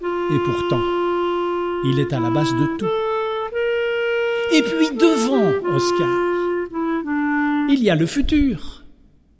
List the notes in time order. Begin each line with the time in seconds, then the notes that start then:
0.00 F4
2.12 E4
2.79 A4
3.51 A#4
4.95 A4
5.30 G4
5.61 F4
6.70 E4
7.03 D4